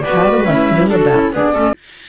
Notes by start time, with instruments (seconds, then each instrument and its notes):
0.00 double bass B3, clarinet F#4, viola B4, flute D5
0.44 double bass C#4, clarinet E4, flute E5
0.89 double bass D4, clarinet F#4, flute A4, viola A4
1.10 double bass C#4, clarinet E4
1.32 double bass B3, clarinet D4, viola G#4, flute D5
1.53 double bass A3, clarinet C#4, viola A4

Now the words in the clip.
How do I feel about this?